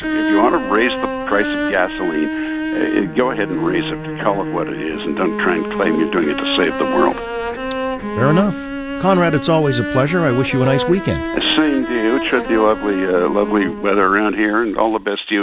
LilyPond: \new Staff \with { instrumentName = "cello" } { \time 4/4 \tempo 4 = 137 dis'4 c'2 d'4 | dis'2. dis4~ | dis2.~ dis16 gis8.~ | gis2~ gis16 cis'4 c'8.~ |
c'16 ais4 c'4 gis4 cis'8.~ | cis'2 d'4 cis'4 | b4 e'4 dis'4 e'4 | ais8 c'8 cis'4 gis2 | }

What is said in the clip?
If, if you want to raise the price of gasoline, uh, go ahead and raise it. Call it what it is, and don't try and claim you're doing it to save the world. Fair enough. Conrad, it's always a pleasure. I wish you a nice weekend. Same to you. It should be lovely, uh, lovely weather around here, and all the best to you